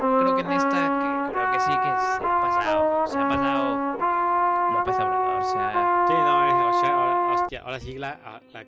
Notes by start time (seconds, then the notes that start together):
0.00 C4
0.45 C#4
1.33 F#4
2.22 F4
2.65 D#4
3.09 C#4
4.00 F4
4.86 F#4
5.73 F4